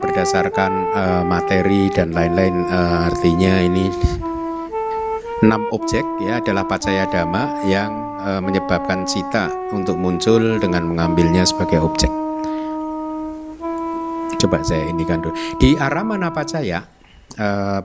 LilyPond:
\new Staff \with { instrumentName = "saxophone" } { \time 4/4 \tempo 4 = 115 g'4 a'4 g'2 | f'1 | e'4 a'4 ais'4 e'4~ | e'4 d'2. |
cis'2 fis'2 | e'4 dis'2.~ | dis'2 e'2~ | e'1 | }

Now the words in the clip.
berdasarkan uh, materi dan lain-lain uh, artinya ini enam objek ya adalah pacaya dhamma yang uh, menyebabkan cita untuk muncul dengan mengambilnya sebagai objek. Coba saya indikan dulu. Di aramana pacaya uh,